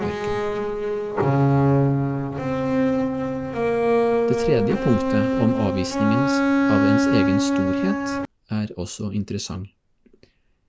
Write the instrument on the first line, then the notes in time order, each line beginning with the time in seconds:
double bass
0.00 G#3
1.21 C#3
2.37 C4
3.53 A#3
4.73 C4
5.89 C#4